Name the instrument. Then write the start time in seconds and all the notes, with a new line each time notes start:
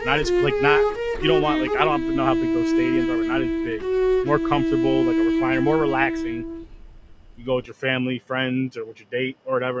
viola
0.00 A#4
0.24 F4
0.47 G#4
0.95 A#4
1.21 F#4
1.42 D#4
1.66 G#4
1.78 F#4
1.89 E4
3.80 F#4
4.25 E4